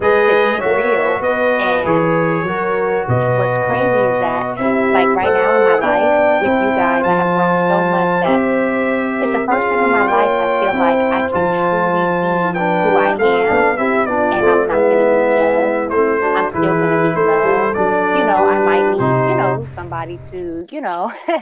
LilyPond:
<<
  \new Staff \with { instrumentName = "trumpet" } { \time 4/4 \tempo 4 = 98 dis''4 e''4 dis''4 cis''4~ | cis''4 dis''2~ dis''8 e''8~ | e''8 fis''4 g''2 a''8~ | a''4. e''2 f''8~ |
f''8 g''2 a''4.~ | a''8 g''4 f''4 e''8 d''4 | e''2 c''4 b'4 | c''4 d''4 b'4 c''4 | }
  \new Staff \with { instrumentName = "horn" } { \time 4/4 b'4 cis''4 b'2 | ais'4 b'2~ b'8 g'8~ | g'8 c''4 d''4 c''4.~ | c''2. ais'8 gis'8~ |
gis'8 cis''4 c''2~ c''8~ | c''8 b'4 a'4 g'8 f'4 | e'2~ e'8 fis'8 gis'4 | a'2 g'2 | }
  \new Staff \with { instrumentName = "trombone" } { \time 4/4 gis'4 fis'2 gis'4 | fis'2.~ fis'8 e'8~ | e'8 a'4 d'4 e'4 f'8~ | f'4. g'2 f'8~ |
f'4. e'4 f'4.~ | f'8 d'4 c'8 d'8 e'8 d'8 c'8 | b2 c'8 d'8 e'4~ | e'4 d'2 dis'4 | }
  \new Staff \with { instrumentName = "tuba" } { \time 4/4 gis4 ais4 b4 e4 | fis4 b,4 b4. c'8~ | c'8 a4 b4 c'4 f8~ | f4. c'2 cis'8 |
c'8 ais4 c'4 f4.~ | f4 g8 a8 b8 c'8 b8 a8 | gis2 a4 e4 | a8 g8 fis4 g4 c4 | }
>>